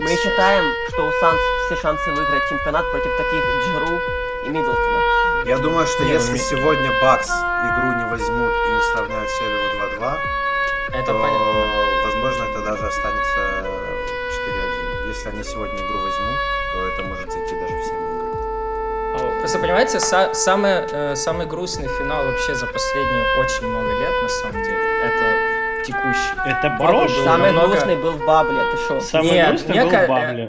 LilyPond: \new Staff \with { instrumentName = "oboe" } { \time 4/4 \tempo 4 = 66 ais'4 b'4 cis''4 b'4~ | b'4 ais'4 b'4 c''4 | f'4 ais'4 c''4 cis''4 | c''2 cis''4 b'4~ |
b'4 cis''2 a'4~ | a'1 | b'4 c''4 b'4 a'4~ | a'8 g'8 fis'8 b'4. ais'4 | }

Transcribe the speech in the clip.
Мы сейчас. считаем, что у Санс все шансы выиграть чемпионат против таких Джеру и Миддлтона. Я думаю, что не, если ну, сегодня Бакс игру не возьмут и не сравняют серию 2-2, это то, понятно. возможно, это даже останется 4-1. Если они сегодня игру возьмут, то это может зайти даже в 7 игр. Просто понимаете, са- самый, э, самый грустный финал вообще за последние очень много лет, на самом деле, это текущий. Это прошлый. Самый много... грустный был в Бабле, ты что? Самый Нет, грустный был в Бабле.